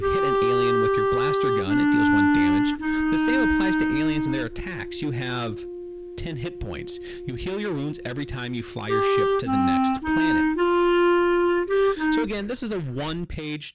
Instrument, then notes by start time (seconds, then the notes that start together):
clarinet
0.00 G4
1.65 D4
2.79 D#4
4.44 F4
8.87 G4
9.43 C4
10.02 D#4
10.55 F4
11.67 G4
11.96 D#4